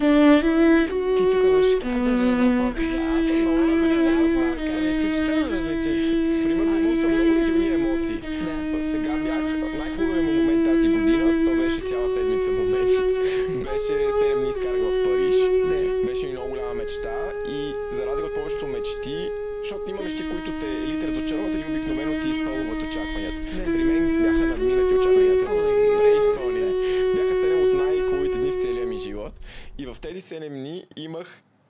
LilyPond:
\new Staff \with { instrumentName = "viola" } { \time 4/4 \tempo 4 = 66 d'8 e'8 fis'4 b4 e'4~ | e'4 dis'4 e'2~ | e'4 dis'2 e'4~ | e'4 fis'2 gis'4 |
fis'2 gis'2~ | gis'2 dis'2~ | dis'2 e'4 fis'4 | gis'4 fis'2. | }